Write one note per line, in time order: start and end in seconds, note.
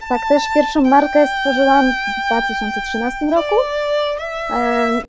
0.00 0.84 A5
0.84 3.36 G5
3.36 4.18 D5
4.18 5.03 E5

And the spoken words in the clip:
Tak też pierwszą markę stworzyłam w 2013 roku. E,